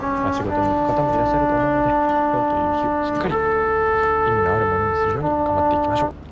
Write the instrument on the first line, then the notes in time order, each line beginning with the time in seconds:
trombone
0.00 C#4
0.48 D4
3.30 A4
5.21 D4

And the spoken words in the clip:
まあ、仕事に行く方もいらっしゃると思うので今日という日をしっかり意味のあるものにするように頑張っていきましょう。